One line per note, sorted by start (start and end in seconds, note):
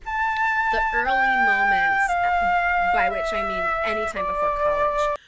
0.05 1.05 A5
1.05 2.07 G5
2.07 3.10 F5
3.10 4.14 E5
4.14 5.16 D5